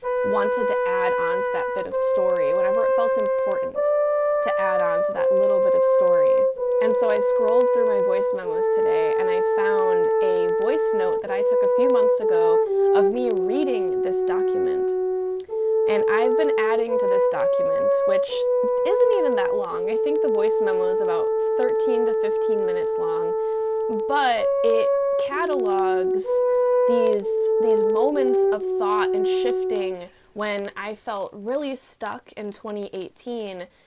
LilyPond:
\new Staff \with { instrumentName = "horn" } { \time 4/4 \tempo 4 = 64 b'2 c''2 | d''4. c''4. b'4~ | b'4 a'2. | b'4 a'8 g'8 fis'2~ |
fis'8 a'4. b'8 cis''4 b'8~ | b'4 a'2.~ | a'2 cis''4 fis'4 | b'4 a'4 g'8 fis'4. | }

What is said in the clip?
wanted to add on to that bit of story, whenever it felt important to add on to that little bit of story. And so I scrolled through my voice memos today and I found a voice note that I took a few months ago of me reading this document. And I've been adding to this document, which isn't even that long. I think the voice memo is about 13 to 15 minutes long, but it catalogs these these moments of thought and shifting when I felt really stuck in 2018